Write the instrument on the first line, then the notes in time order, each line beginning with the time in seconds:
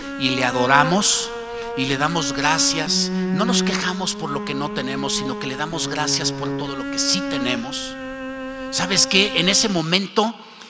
cello
0.00 C#4
0.48 C4
0.94 A#3
1.91 C#4
2.85 F#3
3.80 G#3
5.71 C#3
6.65 C#4
7.59 C4